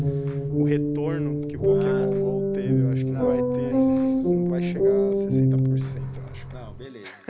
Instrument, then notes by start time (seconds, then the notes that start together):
tuba
0.00 C#3
0.50 D3
1.61 G3
2.65 C3
3.19 B3
3.71 C4
4.23 F3
4.78 G3
5.29 C3